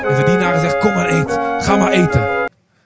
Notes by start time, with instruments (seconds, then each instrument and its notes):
0.00 tuba G#3, trombone G#4, horn C5, trumpet F#5
0.43 tuba C#4, horn C#5, trumpet F5
0.87 horn G#4
1.08 tuba C4
1.25 tuba A#3, trombone C#4, horn F5, trumpet F#5
1.65 tuba C4, trombone G#4, horn D#5
2.08 tuba C#4, horn C#5, trumpet F5
2.28 horn B4